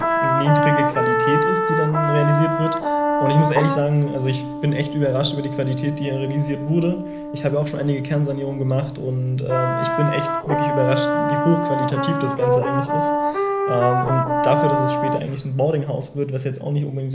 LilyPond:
\new Staff \with { instrumentName = "trombone" } { \time 4/4 \tempo 4 = 126 e'4 d'4 a'2 | e'2 d'4. cis'8 | d'1~ | d'1~ |
d'1 | e'2 d'2~ | d'4 cis'4 b8 cis'8 d'4 | g'4 fis'8 e'8 d'2 | }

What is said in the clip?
niedrige Qualität ist, die dann realisiert wird. Und ich muss ehrlich sagen, also ich bin echt überrascht über die Qualität, die realisiert wurde. Ich habe auch schon einige Kernsanierungen gemacht und äh, ich bin echt wirklich überrascht, wie hochqualitativ das Ganze eigentlich ist. Ähm, und dafür, dass es später eigentlich ein Boardinghaus wird, was jetzt auch nicht unbedingt